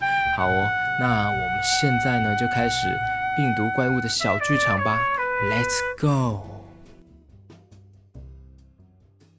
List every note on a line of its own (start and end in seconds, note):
0.00 0.38 G5
0.38 4.20 F#5
4.20 4.39 E5
4.39 4.78 D5
4.78 5.17 C#5
5.17 5.98 B4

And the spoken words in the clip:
好哦，那我们现在呢就开始病毒怪物的小剧场吧，Let's go。